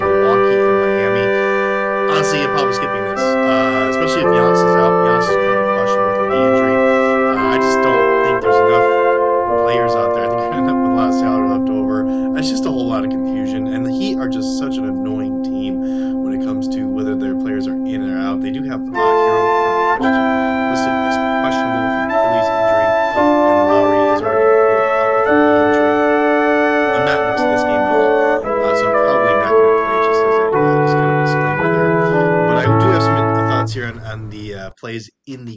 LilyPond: <<
  \new Staff \with { instrumentName = "trumpet" } { \time 4/4 \tempo 4 = 57 d''2. e''4 | d''2 e''4 c''4 | f''8. g''2.~ g''16~ | g''1~ |
g''2 a''4 g''4~ | g''4 a''2 e''4 | fis''2. e''8 d''8 | cis''4 b'2 a'4 | }
  \new Staff \with { instrumentName = "horn" } { \time 4/4 b'2. c''4~ | c''4 b'4 c''4 g'4 | c''4 d''4 c''2~ | c''1~ |
c''1~ | c''4 e''4 d''4 cis''4 | d''2~ d''8 cis''8 b'4 | a'2 gis'4 e'4 | }
  \new Staff \with { instrumentName = "trombone" } { \time 4/4 g'1 | a'4 g'2 e'4 | f'2. e'4~ | e'1~ |
e'2 f'4 e'4~ | e'2 f'8 g'8 a'4~ | a'2 d'4 e'4~ | e'4 fis'4 e'8 d'8 cis'4 | }
  \new Staff \with { instrumentName = "tuba" } { \time 4/4 g2. c'4 | f4 g4 c'4. ais8 | a4 ais4 c'2~ | c'1~ |
c'2 a4 c'4~ | c'4 cis'4 d'4 a4 | d'4. cis'8 b8 a8 gis4 | a4 d4 e4 a,4 | }
>>